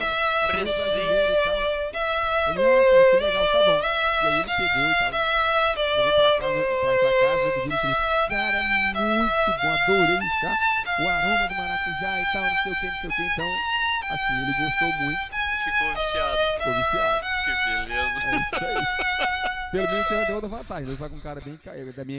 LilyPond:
\new Staff \with { instrumentName = "violin" } { \time 4/4 \tempo 4 = 94 e''4 d''2 e''4 | c''4 d''4 e''4 f''4 | e''4 d''4 c''2 | e''4 g''4 e''4 f''4 |
a''4 f''4 g''2~ | g''8 gis''8 ais''4 g''2 | gis''4 dis''4 e''4 fis''4 | gis''4 fis''2 e''4 | }